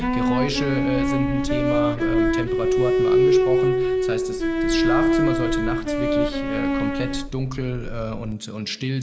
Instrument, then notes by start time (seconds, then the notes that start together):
viola
0.00 B3
0.54 C#4
1.47 D4
1.98 E4
2.46 F#4
4.39 E4
5.85 D4
6.31 C#4